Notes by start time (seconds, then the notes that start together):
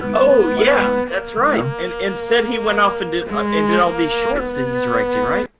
0.00 B3
1.07 A#3
3.30 G#3
3.81 A#3
4.38 B3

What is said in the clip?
Oh What- yeah, that's right. You know? And instead, he went off and did uh, and did all these shorts that he's directing, right?